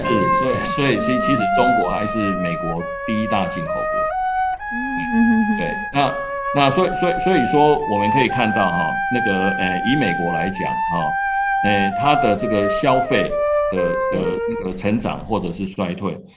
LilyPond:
\new Staff \with { instrumentName = "flute" } { \time 4/4 \tempo 4 = 131 c''4 cis''4 dis''4 f''4 | dis''2 cis''2 | dis''4 fis''4 gis''2~ | gis''4 cis''2 fis''4~ |
fis''4 a''4 g''2~ | g''2. a''4 | g''2 f''4 dis''4 | f''8 dis''8 d''4 c''4 ais'4 | }